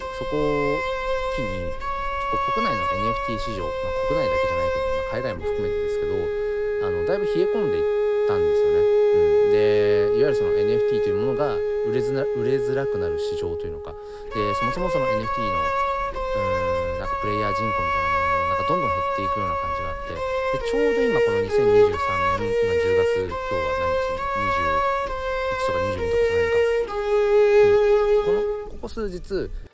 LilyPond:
\new Staff \with { instrumentName = "viola" } { \time 4/4 \tempo 4 = 67 c''2 cis''2 | c''2 gis'2~ | gis'1~ | gis'1 |
cis''8 c''8 cis''4 c''4 cis''4~ | cis''2~ cis''8 c''8 ais'4 | gis'8 cis''8 ais'4 c''4 cis''4 | c''4 ais'4 gis'2 | }